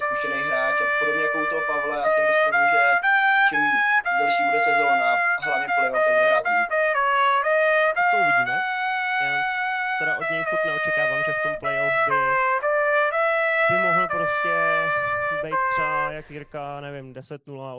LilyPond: \new Staff \with { instrumentName = "trumpet" } { \time 4/4 \tempo 4 = 119 d''1 | dis''4 f''4 g''4 gis''4 | f''2~ f''8. fis''8 f''8 dis''16~ | dis''8. f''8 dis''8 cis''4 dis''4 f''16~ |
f''8. fis''2.~ fis''16~ | fis''16 e''8 dis''2~ dis''16 e''4 | c''4 d''4 e''2 | d''2~ d''8. c''4~ c''16 | }